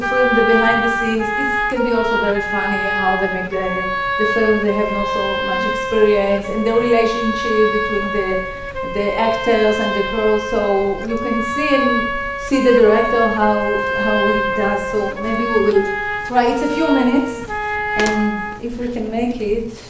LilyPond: \new Staff \with { instrumentName = "oboe" } { \time 4/4 \tempo 4 = 103 g'2 gis'4 ais'4 | gis'2 cis''2 | c''2. cis''4~ | cis''2. c''4~ |
c''2. cis''4~ | cis''4. c''8 cis''4 c''4~ | c''2 cis''4 gis'4 | ais'2 gis'2 | }